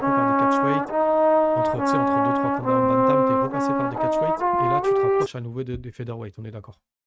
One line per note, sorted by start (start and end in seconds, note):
0.00 0.88 C#4
0.89 1.77 D#4
1.77 2.62 C#4
2.62 3.49 C4
3.49 3.93 C#4
3.97 4.39 D#4
4.39 4.82 F4
4.82 5.26 G4